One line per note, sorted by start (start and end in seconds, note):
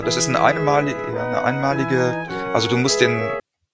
0.00 0.54 E3
0.00 1.13 G#4
0.00 2.30 B4
0.00 1.15 E5
0.54 1.11 G#3
1.11 1.68 B3
1.11 1.70 D#4
1.17 1.71 F#5
1.69 2.26 E3
1.69 1.96 E4
1.69 2.28 G#5
1.96 2.25 D#4
2.28 2.86 F#3
2.28 2.85 C#4
2.28 2.86 A#4
2.28 2.85 F#5
2.85 3.15 G#3
2.85 3.40 G#4
2.85 3.12 B4
2.85 3.40 E5
3.12 3.40 A#3
3.12 3.40 C#5